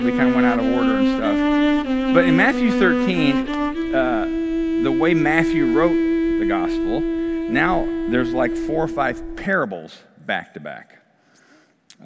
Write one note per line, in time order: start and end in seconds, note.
0.00 0.58 B3
0.58 1.21 C4
1.23 1.84 D4
1.84 2.47 C4
2.49 3.12 B3
3.13 3.45 C4
3.46 3.74 D4
3.74 9.43 E4